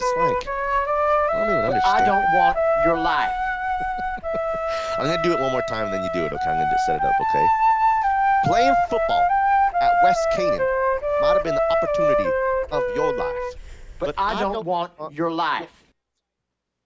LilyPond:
\new Staff \with { instrumentName = "flute" } { \time 4/4 \tempo 4 = 142 b'4 cis''4 d''4 e''4 | fis''4 g''4 e''4 fis''4~ | fis''2 e''2~ | e''2. fis''4~ |
fis''8 g''8 a''2 g''4 | f''4 e''8 f''8 g''4 f''4 | e''8 d''8 c''4 d''4 e''4 | d''4 c''4 b'2 | }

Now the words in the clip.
It's like, I don't even But understand. I don't want your life. I'm going to do it one more time and then you do it, okay? I'm going to set it up, okay? Playing football at West Canaan might have been the opportunity of your life. But, I, don't want your life.